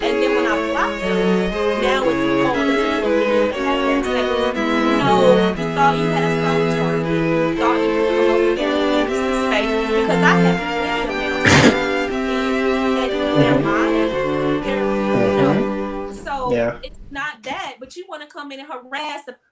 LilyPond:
<<
  \new Staff \with { instrumentName = "violin" } { \time 4/4 \tempo 4 = 119 cis''2 dis''2 | cis''4 e''4 b'4 cis''4 | dis''4 e''4 dis''4 e''4~ | e''2 b'4 c''4~ |
c''4 d''4 e''2 | f''2 g''4 f''4 | e''2 d''4 c''4~ | c''4 b'2. | }
  \new Staff \with { instrumentName = "violin" } { \time 4/4 gis'4 cis''2 c''4 | gis'2. fis'4~ | fis'4 e'4 fis'4 gis'4~ | gis'2. a'4~ |
a'4 g'2 a'4~ | a'4 ais'4 g'2~ | g'1 | fis'4 g'2. | }
  \new Staff \with { instrumentName = "viola" } { \time 4/4 e'2 a'4 gis'8 fis'8 | e'4 cis'8 dis'8 e'8 dis'8 cis'4 | b8 ais8 b4 a4 b4~ | b2 e'2 |
f'4 d'4 c'2~ | c'4 d'2. | c'2 d'4 e'4 | d'1 | }
  \new Staff \with { instrumentName = "cello" } { \time 4/4 cis'8 b8 a8 gis8 fis4 gis4 | cis4 cis'4 gis4 ais4 | b4 gis4 fis4 e4~ | e2. a4~ |
a4 b4 c'4 a4 | f4 ais4 b2 | c'2 b4 a4 | d4 g2. | }
>>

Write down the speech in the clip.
And then when I blocked them, now it's Nicole doesn't want men to have their say. No, you thought you had a soft target. You thought you could come over here and abuse the space because I have plenty of males in and they're modding. They're you know Mhm. so Yeah. it's not that, but you want to come in and harass the,